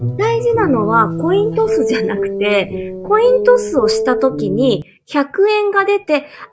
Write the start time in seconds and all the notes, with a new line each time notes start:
0.00 B2
0.54 E3
1.66 A3
2.13 G3
2.70 F#3
3.22 G#3
3.76 A3
4.30 D3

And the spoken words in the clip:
大事なのはコイントスじゃなくて、コイントスをした時に100円が出て、あ